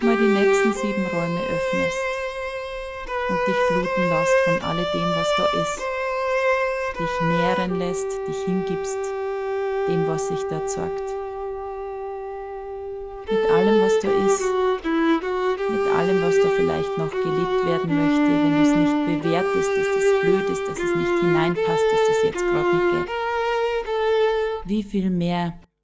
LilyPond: \new Staff \with { instrumentName = "violin" } { \time 4/4 \tempo 4 = 78 g'4 c''2. | b'4 c''4 d''4. c''8~ | c''4 b'4 g'2~ | g'1~ |
g'4~ g'16 a'4 g'8 fis'8 e'8 fis'16~ | fis'16 g'2 fis'4 d'8.~ | d'4 g'2 f'4 | a'4 f'4 ais'4 a'4 | }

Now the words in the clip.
mal die nächsten sieben Räume öffnest und dich fluten lässt von alledem, was da ist, dich nähren lässt, dich hingibst dem, was sich da zeigt. Mit allem, was da ist, mit allem, was da vielleicht noch gelebt werden möchte, wenn du es nicht bewertest, dass das blöd ist, dass es nicht hineinpasst, dass das jetzt gerade nicht geht. Wie viel mehr